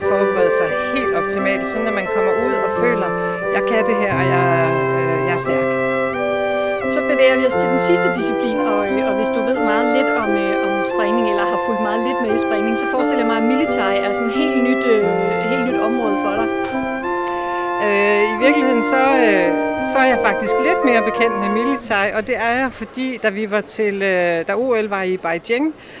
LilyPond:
<<
  \new Staff \with { instrumentName = "trumpet" } { \time 4/4 \tempo 4 = 88 d''2 e''2 | d''2 c''2 | e''4 g''4 e''4 f''4 | g''2 f''4 g''4 |
a''2 g''4 f''4~ | f''4 e''4 f''4 g''4~ | g''4 a''2 f''4 | g''2 f''8 dis''8 cis''4 | }
  \new Staff \with { instrumentName = "horn" } { \time 4/4 b'8 c''8 d''2 c''4~ | c''4 b'4 g'2 | c''4 d''4 c''2 | b'4 c''4 d''4 c''4~ |
c''2. d''4~ | d''4 c''2.~ | c''2. ais'4~ | ais'4 c''2 ais'4 | }
  \new Staff \with { instrumentName = "trombone" } { \time 4/4 g'2. a'4~ | a'4 g'8 f'8 e'2 | g'2. a'4 | g'8 f'8 e'4 a'4 g'4 |
f'2 g'4 a'4 | g'2 a'4 g'8 f'8 | g'8 e'8 f'2. | dis'2 f'2 | }
  \new Staff \with { instrumentName = "tuba" } { \time 4/4 g8 a8 b8 g8 c'8 b8 a8 g8 | f4 g4 c2 | c'4 b4 c'4 f4 | e'8 d'8 c'4 d'4 e'4 |
f'2 e'4 d'4 | b4 c'4 f4 e'8 d'8 | e'8 c'8 f'2 d'4 | dis'8 d'8 c'8 ais8 a4 ais4 | }
>>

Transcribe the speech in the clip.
forberede sig helt optimalt, sådan at man kommer ud og føler, jeg kan det her, og jeg, øh, jeg er stærk. Så bevæger vi os til den sidste disciplin, og, øh, og hvis du ved meget lidt om, øh, om springning, eller har fulgt meget lidt med i springning, så forestiller jeg mig, at military er sådan et helt nyt, øh, helt nyt område for dig. Øh, I virkeligheden så, øh, så er jeg faktisk lidt mere bekendt med military, og det er jeg, fordi da vi var til, øh, da OL var i Beijing,